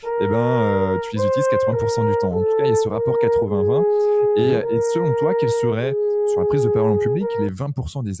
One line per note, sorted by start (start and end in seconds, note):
0.02 1.15 A#4
1.15 1.72 C5
1.72 2.30 A#4
2.32 2.90 A4
2.90 3.47 A#4
3.47 4.61 G#4
4.61 5.76 A#4
5.79 7.21 G#4
7.21 7.49 A#4